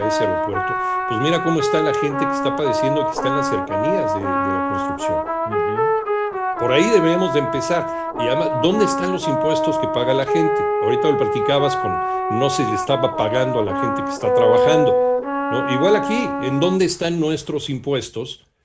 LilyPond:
\new Staff \with { instrumentName = "trombone" } { \time 4/4 \tempo 4 = 114 dis'4 fis'2 gis'4 | cis'4 dis'4 cis'4 dis'4 | cis'4. dis'8 e'8 gis'8 a'8 gis'8 | fis'8 e'2. dis'8~ |
dis'8 cis'4 dis'2 gis'8~ | gis'2 fis'2~ | fis'8 e'8 dis'4 cis'4 b4~ | b4 cis'2. | }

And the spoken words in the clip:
a ese aeropuerto. Pues mira cómo está la gente que está padeciendo, que está en las cercanías de, la construcción. Por ahí deberíamos de empezar. Y además, ¿dónde están los impuestos que paga la gente? Ahorita lo platicabas con, no se le estaba pagando a la gente que está trabajando. ¿no? Igual aquí, ¿en dónde están nuestros impuestos